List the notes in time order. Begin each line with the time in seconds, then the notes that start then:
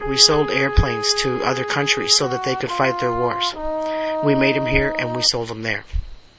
0.00 G#4
2.20 F#4
2.68 F4
3.54 D#4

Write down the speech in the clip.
We sold airplanes to other countries so that they could fight their wars. We made them here and we sold them there.